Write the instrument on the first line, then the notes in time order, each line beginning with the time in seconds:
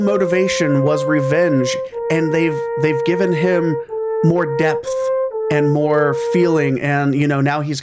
horn
0.00 C5
1.92 A#4
3.88 A4
4.34 A#4
4.83 C5
5.30 A4
5.79 A#4